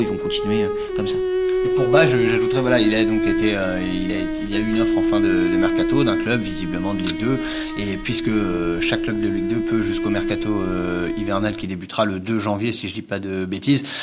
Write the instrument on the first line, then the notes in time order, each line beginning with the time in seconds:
viola
0.00 G#4
0.88 F#4
2.66 E4
3.61 D#4
4.50 E4
6.27 D#4
8.08 E4